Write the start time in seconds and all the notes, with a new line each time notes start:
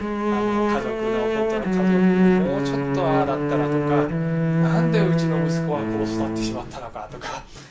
0.00 G#3
0.78 A3
1.65 F#3
2.44 C#3
3.27 D3
4.09 E3
5.73 A2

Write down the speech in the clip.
あの家族のことは家族もうちょっとああだったらとかなんでうちの息子はこう育ってしまったのかとか